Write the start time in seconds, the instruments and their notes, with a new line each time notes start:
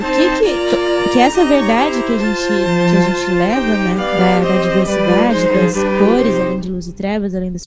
0.00 cello C4, viola D#4, violin C5 A5
0.41 cello A#3, viola F4, violin D5 A#5
1.31 cello D#4, viola G4, violin D#5
1.54 violin C#5
1.75 cello E4, violin C5
2.19 viola F4, cello F4, violin A5
2.64 cello F3
3.07 cello F4
3.49 cello D#4, viola G4, violin G5
3.96 cello B3, violin D5 F5
4.40 cello C4, violin C5 D#5
4.85 cello G3, violin B4 D5
5.05 viola F4
5.26 cello G#3, viola D#4, violin C5
5.54 cello F3, violin G#4
5.73 cello G3, viola D4, violin G4 B4
5.94 viola D#4
6.05 viola F4
6.15 cello C3, viola D#4, violin C5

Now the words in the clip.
o que que. Porque essa verdade que a gente, que a gente leva, né, da, da diversidade, das cores, além de luz e trevas, além das